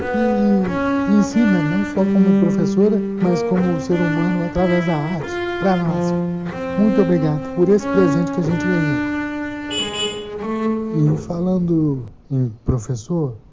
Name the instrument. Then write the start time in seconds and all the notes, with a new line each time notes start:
double bass
0.00 B3
0.66 C#4
1.32 D4
1.95 G3
3.24 A#3
3.59 C4
3.90 D4
4.55 E4
5.22 F4
5.85 F3
6.52 C4
7.79 C#4
8.50 D4
9.78 G#3
10.42 A3